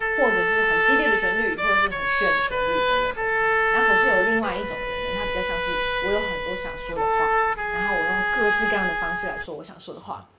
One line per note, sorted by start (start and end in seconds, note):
0.00 1.57 A4
1.57 1.88 D5
1.91 2.50 C#5
2.50 3.13 B4
3.16 4.42 A4
4.42 6.95 B4
6.96 7.56 A4
7.56 9.46 G#4